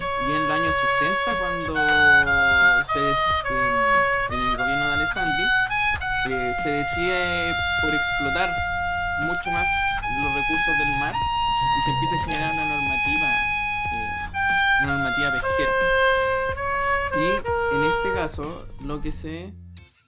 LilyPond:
\new Staff \with { instrumentName = "oboe" } { \time 4/4 \tempo 4 = 105 cis''2. fis''4 | f''4 dis''4 cis''4. dis''8 | f''4 fis''4 gis''8 fis''8 f''4~ | f''1~ |
f''8 g''4 gis''2 ais''8~ | ais''4. gis''2~ gis''8~ | gis''4 g''4 f''4 c''4~ | c''4 cis''4 c''8 ais'4. | }